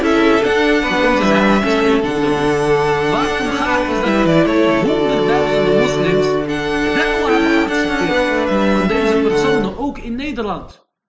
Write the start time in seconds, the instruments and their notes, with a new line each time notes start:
0.00 cello C#4, viola E4, violin A4 E5
0.42 cello D4, viola D4, violin F#5
0.81 cello B3, violin B4
1.20 cello G3, violin E5
1.61 cello A3, viola C#4, violin A4
2.02 cello D3, viola D4, violin F#5
3.25 cello D4
3.45 cello C#4
3.65 cello B3, violin B4
3.85 cello A3
4.04 cello G3, viola E4, violin E5
4.25 cello E3, violin D5
4.45 cello A3, violin A4 C#5
4.85 cello D3, viola F#4, violin D5
6.04 violin F#4
6.47 viola D4, violin A4 F#5
6.88 cello D4
7.27 cello C#4, viola E4, violin G5
7.67 cello D4, viola D4, violin F#5
7.87 cello C#4
8.07 cello B3, violin B4
8.28 cello A3
8.46 cello G3, violin E5
8.88 cello A3, viola C#4, violin A4
9.29 cello D3, viola A3, violin F#5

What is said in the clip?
azawajal. Voor ons is hij afgeschreven, hoe dan ook. Waar het om gaat is dat honderdduizenden moslims da'wah hebben geaccepteerd. Van deze personen, ook in Nederland.